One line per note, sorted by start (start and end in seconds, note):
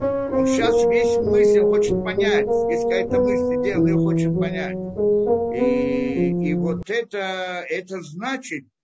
0.01 0.31 C#4
0.31 0.62 C4
0.62 1.24 A#3
1.25 1.86 G#3
1.89 2.16 F#3
2.16 2.47 G#3
2.47 3.08 A#3
3.10 3.72 B3
3.74 4.34 E3
4.34 4.96 F#3
4.96 5.26 G#3
5.26 5.57 A#3
5.57 6.15 B3
6.15 6.77 F3